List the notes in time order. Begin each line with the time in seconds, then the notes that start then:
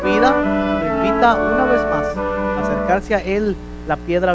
0.00 B3 D4 F#4 D5
0.42 G3 B4 E5
0.83 A3 C#4 A4
1.05 E4
1.25 D3 A3 F#4 D5
2.11 G3 D4 B4
2.57 A3